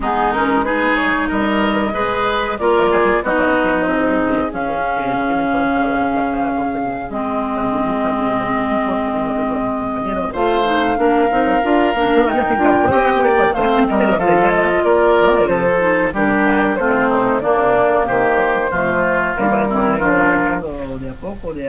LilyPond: <<
  \new Staff \with { instrumentName = "flute" } { \time 4/4 \tempo 4 = 93 gis'8 ais'8 b'8 cis''8 dis''2 | d''4 dis''2 f''4~ | f''2. dis''4~ | dis''1 |
f''2. g''4~ | g''4 f''8 dis''8 f''8 dis''8 d''4 | c''4 ais'4 c''4 d''4 | c''2 ais'2 | }
  \new Staff \with { instrumentName = "oboe" } { \time 4/4 dis'4 gis'4 ais'4 b'4 | ais'8 gis'8 fis'4 gis'2~ | gis'1~ | gis'1 |
c''4 ais'2. | dis''8 d''8 c''8 ais'8 a'4 ais'4 | a'4 g'4 f'8 dis'8 d'4 | g'4 f'4. e'8 f'4 | }
  \new Staff \with { instrumentName = "clarinet" } { \time 4/4 b8 cis'8 dis'2 gis'4 | f'4 dis'2 cis'4~ | cis'2. c'4~ | c'1 |
f'8 dis'8 d'8 dis'8 f'8 d'8 dis'8 f'8 | g'4 c'4 f'2~ | f'8 dis'8 d'4 c'4 ais4~ | ais4 a4 ais8 c'8 d'4 | }
  \new Staff \with { instrumentName = "bassoon" } { \time 4/4 gis2 g4 gis4 | ais4 b4 c'4 cis'4 | cis2. gis4~ | gis1 |
a4 ais8 c'8 d'8 ais8 dis'8 d'8 | c'8 ais8 a8 g8 f4 ais4 | f4 g4 a4 ais4 | dis4 f4 g4 f4 | }
>>